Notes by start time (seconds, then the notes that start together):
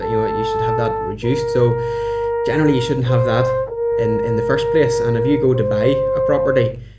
0.00 A4
1.22 A#4
3.06 C5
3.67 A#4
5.52 C5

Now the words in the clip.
You know, you should have that reduced. So generally, you shouldn't have that in in the first place. And if you go to buy a property,